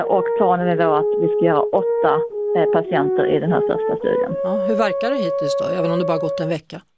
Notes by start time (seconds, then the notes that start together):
0.00 A#4
0.59 G#4
1.72 A#4
2.30 G#4
2.83 F#4
3.44 G#4
3.71 A4
4.00 B4
4.27 C#5